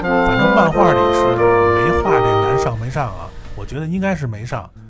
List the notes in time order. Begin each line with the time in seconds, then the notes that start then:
0.00 F3 C4 A4 F5
0.37 G3 B4
0.70 A3 F4 C5 D#5
1.37 A#3 A#4 D5
2.02 D#3 G4 D#5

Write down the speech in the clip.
反正漫画里是没画这男上没上啊，我觉得应该是没上，